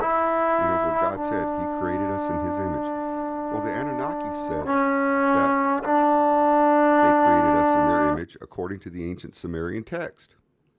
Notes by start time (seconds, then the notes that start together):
0.00 E4
1.13 D4
4.65 C#4
5.83 D4